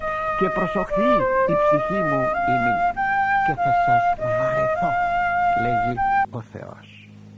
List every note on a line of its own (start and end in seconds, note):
0.00 0.87 D#5
0.89 1.19 D5
1.19 1.47 C5
1.47 1.77 D5
1.77 2.34 D#5
2.34 2.93 F5
2.95 3.55 G5
3.56 4.16 F5
4.17 4.75 D#5
4.75 5.94 F5
5.96 6.25 G5